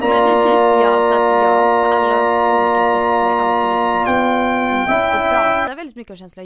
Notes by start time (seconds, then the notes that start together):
0.00 A#3 F4 D5 A#5
4.05 B3 G5
4.86 C#4 E4 E5